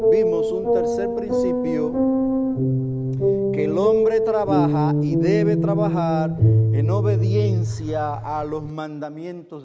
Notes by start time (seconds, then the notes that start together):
0.00 A3
0.64 A#3
1.29 B3
1.93 C4
2.56 C3
3.19 G3
3.81 A3
4.47 D3
5.08 E3
6.39 A2